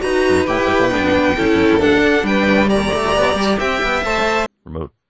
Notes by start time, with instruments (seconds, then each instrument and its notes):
0.00 cello D#4, viola F#4, violin B4 A#5
0.46 cello E4, viola G4, violin G5
0.90 cello B3, viola D4
1.36 cello C#4, viola E4, violin A4
1.80 cello D4, viola D4, violin F#5
2.23 cello G3, violin B4 G5
2.68 viola G4, violin D5 A#5
2.93 cello A3
3.15 cello B3
3.34 cello G3
3.58 cello C4, violin E5 G5
3.82 cello B3
4.04 cello A3, viola C5, violin A5